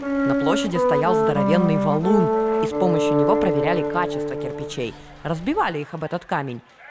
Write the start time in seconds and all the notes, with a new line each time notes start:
0.00 C#4
0.72 B3
1.02 A3
1.33 G3
2.02 A3
2.69 D3